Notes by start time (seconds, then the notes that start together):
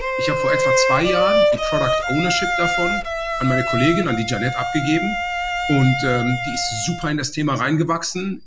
0.00 C5
1.02 D5
1.57 D#5
2.02 F5
3.04 E5
4.07 F5